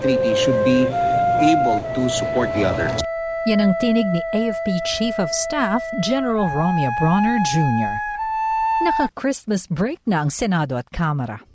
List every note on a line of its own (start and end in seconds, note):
0.00 0.89 C5
0.89 1.80 F5
1.82 6.35 E5
6.35 8.16 G#5
8.16 9.07 A5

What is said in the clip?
treaty should be able to support the other. Yan ang tinig ni AFP Chief of Staff General Romeo Bronner Jr. Naka-Christmas break na ang Senado at Kamara.